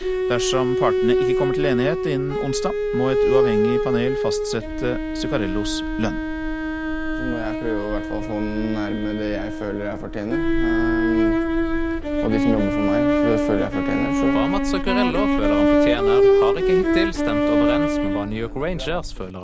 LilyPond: \new Staff \with { instrumentName = "viola" } { \time 4/4 \tempo 4 = 105 fis'1 | gis'1 | dis'1~ | dis'1~ |
dis'2 e'2~ | e'4 d'8 cis'8 d'2 | cis'2 b8 cis'8 d'4 | g'4 fis'8 e'8 d'2 | }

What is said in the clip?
Dersom partene ikke kommer til enighet innen onsdag, må et uavhengig panel fastsette Zuccarellos lønn. Så må jeg prøve å hvert fall få nærme det jeg føler jeg fortjener. Um, og de som jobber for meg, føler jeg fortjener. Så. Hva Mats Zuccarello føler han fortjener, har ikke hittil stemt overens med hva New York Rangers føler